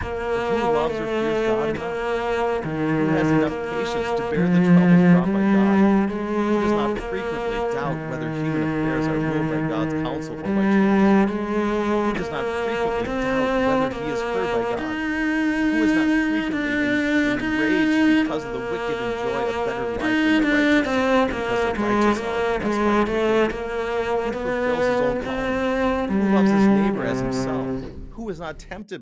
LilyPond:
\new Staff \with { instrumentName = "cello" } { \time 4/4 \tempo 4 = 69 ais4 a4 ais4 dis4 | ais4 f4 g4 gis4 | ais4 dis2. | g4 gis4 ais4 c'4 |
ais4 dis'2 d'4 | dis'4 ais2 dis'8 d'8 | c'8 ais8 gis8 ais8 gis8 a8 ais4 | b4 c'4 g4 c4 | }